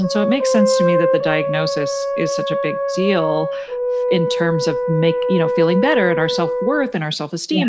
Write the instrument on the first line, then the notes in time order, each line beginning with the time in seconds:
horn
0.00 C#5
0.39 C5
1.19 C#5
3.68 B4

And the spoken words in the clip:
And so it makes sense to me that the diagnosis is such a big deal in terms of make, you know, feeling better and our self-worth and our self-esteem yeah.